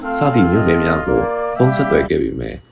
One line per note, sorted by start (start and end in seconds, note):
0.00 1.04 A3
0.00 1.03 C4
0.00 1.56 F4
0.00 0.54 F5
0.54 1.05 D#5
1.05 1.57 A#3
1.05 2.08 A#3
1.05 1.55 D5
1.55 2.08 G3
1.55 2.08 G4
1.55 2.07 E5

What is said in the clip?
စသည့်မြို့နယ်များကိုဖုန်းဆက်သွယ်ခဲ့ပေမဲ့